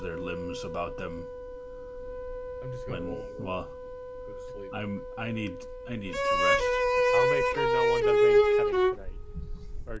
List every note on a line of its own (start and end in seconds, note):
0.00 6.13 B4
6.13 6.59 C#5
6.59 7.54 B4
7.54 8.01 A#4
8.01 8.71 G#4
8.71 8.95 F#4